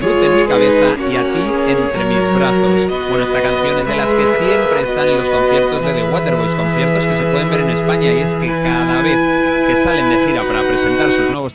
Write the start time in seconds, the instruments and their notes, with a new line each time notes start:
0.00 cello G#3, viola F4, violin G#4 C#5
0.47 viola D#4, violin B4
0.94 cello A#3, viola C#4, violin F#4 C#5
1.46 violin G#4
1.94 cello F#3, viola F#4, violin A#4
2.88 cello B3, violin B4 D#5
3.85 cello G#3, viola G#4, violin E5
4.36 cello A#3
4.84 cello B3, viola F#4, violin D#5
5.79 cello E3, viola G#4, violin E5
7.51 violin G#4
8.46 viola E4, violin B4 G#5
9.43 cello E4
10.37 cello D#4, viola F#4, violin F#5